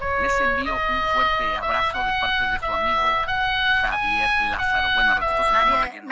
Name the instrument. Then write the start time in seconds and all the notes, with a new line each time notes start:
oboe
0.00 C#5
0.64 D#5
1.61 E5
1.93 F#5
2.61 E5
3.26 F#5
3.90 G#5
4.58 F#5
5.20 E5